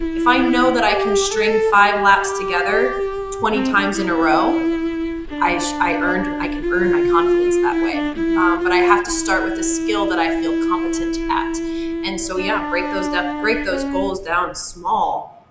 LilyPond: \new Staff \with { instrumentName = "viola" } { \time 4/4 \tempo 4 = 136 e'2 g'4 a'4 | g'1 | c'8 d'8 e'2. | d'2. f'4~ |
f'4. e'8 d'8 e'4 f'8~ | f'8 e'2.~ e'8~ | e'1 | d'2. cis'4 | }